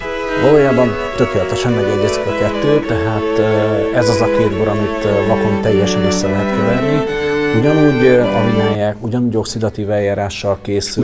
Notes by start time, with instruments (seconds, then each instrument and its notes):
0.00 cello E4, viola G#4, violin B4 E5
0.28 cello D#4
0.55 cello C#4, violin C#5
0.85 cello B3
1.11 cello A#3, viola F#4
1.68 cello B3, violin B4 D5
1.98 cello A3
2.25 cello G#3, viola E4, violin E5
2.53 violin D5
2.83 cello A3, violin A4 C#5
3.95 cello G#3, violin B4
4.50 cello A3, violin A4 C#5
5.09 cello G3
5.64 cello F#3, viola D4, violin D5
6.21 cello G3, violin B4 E5
6.49 viola C4
6.79 cello A3, violin A4
7.06 cello D3, viola D4, violin F#5
7.62 violin G4 G5
7.92 violin A4
8.18 cello G3, violin B4 D5
8.49 violin A4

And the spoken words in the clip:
Valójában tökéletesen megegyezik a kettő, tehát ez az a két bor, amit vakon teljesen össze lehet keverni. Ugyanúgy avinálják, ugyanúgy oxidatív eljárással készül.